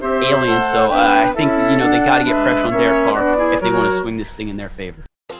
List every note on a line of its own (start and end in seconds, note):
0.00 0.44 C4
0.00 0.44 G4
0.00 0.90 C5
0.00 0.45 E5
0.44 0.90 A3
0.44 0.89 A4
0.44 0.88 F#5
0.88 1.36 B3
0.88 1.34 D4
0.88 1.34 B4
0.88 1.33 G5
1.34 1.81 C#4
1.34 1.80 E4
1.34 2.25 A4
1.34 1.78 E5
1.78 2.70 D4
1.78 2.26 D4
1.78 2.24 F#5
2.25 2.71 G#3
2.25 2.70 B4
2.25 3.14 E5
2.70 3.16 A#3
2.70 3.15 C#4
2.70 3.13 C#5
3.13 3.60 B3
3.13 3.36 D4
3.13 3.36 F#4
3.13 3.59 D5
3.36 3.59 E4
3.36 3.61 G#4
3.59 4.05 F#3
3.59 4.05 F#4
3.59 4.06 A#4
3.59 4.04 C#5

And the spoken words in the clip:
alien. So uh, I think, you know, they got to get pressure on Derek Carr if they want to swing this thing in their favor.